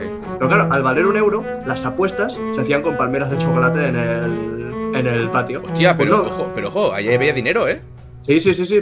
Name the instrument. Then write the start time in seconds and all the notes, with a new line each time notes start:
double bass
0.00 G#3
0.25 F#3
0.43 E3
0.95 A3
1.41 B3
1.62 C4
2.09 B3
2.36 A3
2.83 B3
3.32 E3
4.26 G#3
4.70 A3
5.20 F#3
5.68 E3
6.14 F#3
7.09 B2